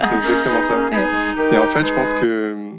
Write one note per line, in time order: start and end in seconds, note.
0.00 0.22 G#3
0.00 0.22 B3
0.00 0.91 D#4
0.00 1.34 G#4
0.22 0.44 A#3
0.22 0.45 C#4
0.45 0.69 B3
0.45 0.68 D#4
0.68 0.91 A#3
0.68 0.91 C#4
0.91 1.11 B3
0.91 2.24 D#4
0.91 1.35 G#4
1.11 1.34 G#3
1.35 1.79 D#3
1.35 1.80 G4
1.35 1.81 A#4
1.79 2.24 G#3
1.79 2.24 G#4
1.79 2.24 B4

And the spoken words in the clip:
C'est exactement ça. Ouais. Et en fait, je pense que